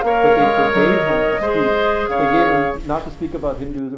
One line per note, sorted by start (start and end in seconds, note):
0.00 0.37 A#3
0.00 1.41 A#4
0.00 1.41 C#5
0.00 0.68 F5
0.39 0.73 G#3
0.73 1.04 F#3
0.73 2.07 D#5
1.04 1.38 D#3
1.39 2.08 G#3
1.39 2.79 G#4
1.39 2.09 C5
2.07 2.76 C#3
2.07 2.78 C#5
2.07 2.75 F5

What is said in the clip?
but they forbade him to speak. They gave him not to speak about Hinduism.